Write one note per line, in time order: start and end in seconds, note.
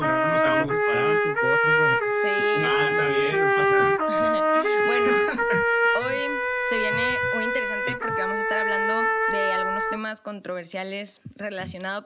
0.01 0.67 D#4
0.68 1.35 G#4
1.35 2.01 A#4
2.01 3.32 G#4
3.32 3.99 G4
3.99 4.63 D#4
4.63 5.30 G#4
5.37 6.00 A#4
6.00 8.00 B4
8.00 9.98 A4